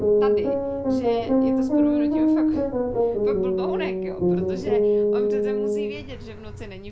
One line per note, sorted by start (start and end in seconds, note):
0.00 0.42 G#3
0.44 0.84 C#4
0.84 1.03 C4
1.03 1.24 A#3
1.28 1.69 C4
1.69 2.10 D4
2.10 2.52 D#4
2.55 2.72 C#4
2.72 2.93 B3
2.94 3.14 A#3
3.14 3.33 G#3
3.33 4.17 F#3
4.19 4.38 F3
4.38 4.59 F#3
4.65 5.90 G#3